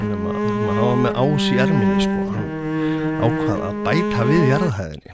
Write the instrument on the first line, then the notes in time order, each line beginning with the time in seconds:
cello
0.00 G#3
1.15 G3
2.36 D#3
3.54 G#3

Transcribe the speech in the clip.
nema að hafa með ás í erminni sko, hann ákvað að bæta við jarðhæðinni